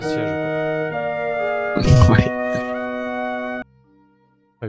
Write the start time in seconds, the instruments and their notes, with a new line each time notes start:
0.00 tuba D#3, trombone A#4, horn D#5, trumpet F#5
0.89 tuba A#3, horn D5, trumpet F5
1.38 trombone G#4
1.82 tuba B3, trombone F#4, trumpet D#5, horn D#5
2.73 trumpet F#5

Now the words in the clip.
siège, quoi. Ouais. Très